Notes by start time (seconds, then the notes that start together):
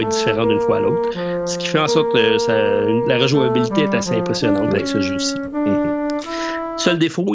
0.00 A3
0.41 A#3
1.14 F3
1.85 A#3
3.32 A3
3.69 G3
4.04 F3
4.40 D4
4.77 C#4
5.51 D4
6.24 E4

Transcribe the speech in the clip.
être différent d'une fois à l'autre. Ce qui fait en sorte que ça, la rejouabilité est assez impressionnante avec ce jeu-ci. Mm-hmm. Seul défaut,